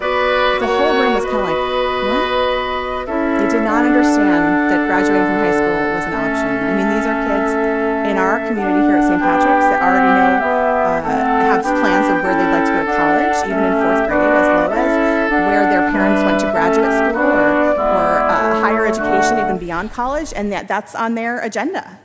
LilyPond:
<<
  \new Staff \with { instrumentName = "flute" } { \time 4/4 \tempo 4 = 98 d''4 fis''4 dis''2~ | dis''4 e''4 fis''2~ | fis''2 e''2~ | e''2 fis''4 g''4 |
fis''4 e''4 fis''4 g''4~ | g''4 fis''4 e''4 d''4 | e''4 fis''4 e''2 | d''2 cis''4 fis''4 | }
  \new Staff \with { instrumentName = "oboe" } { \time 4/4 b'4 cis''4 b'2~ | b'4 a'2.~ | a'1~ | a'2. g'4~ |
g'2 a'4 g'4 | a'2~ a'8 g'8 fis'4 | a'2 b'4 a'8 g'8 | fis'4 e'2 fis'4 | }
  \new Staff \with { instrumentName = "clarinet" } { \time 4/4 fis'1~ | fis'4 e'4 d'2~ | d'2 cis'2~ | cis'2 d'2 |
c'4 b4 c'4 d'4 | e'4 d'4 cis'4 d'4 | e'4 d'2 cis'4 | d'4 b4 a2 | }
  \new Staff \with { instrumentName = "bassoon" } { \time 4/4 b4 ais4 b2~ | b4 cis'4 d'2 | d2 a2~ | a2 d'4 b4 |
c'4 b4 a4 b4 | cis'4 d'4 a4 b4 | cis'4 d'4 g4 a4 | b4 gis4 a4 d4 | }
>>